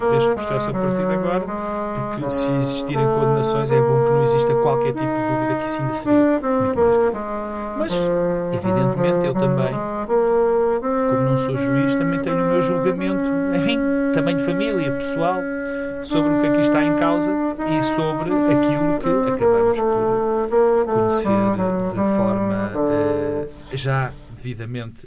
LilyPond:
\new Staff \with { instrumentName = "bassoon" } { \time 4/4 \tempo 4 = 82 ais8 gis8 fis4 gis4 cis4 | a4 ais4.~ ais16 dis'4~ dis'16~ | dis'16 d'8 c'8 ais8 gis4 f4 fis16~ | fis16 f8 fis8 gis8 ais4 c'4 cis'16~ |
cis'8. c'4 cis'2~ cis'16~ | cis'2 d'2 | dis'4 d'4 c'8 ais8 a4 | ais8 a8 g8 fis8 g4 d4 | }